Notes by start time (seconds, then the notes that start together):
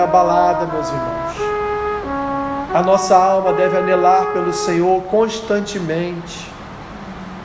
0.00 D#4
0.67 E4
1.36 G#4
2.03 C#4
2.68 F#4
3.45 G#4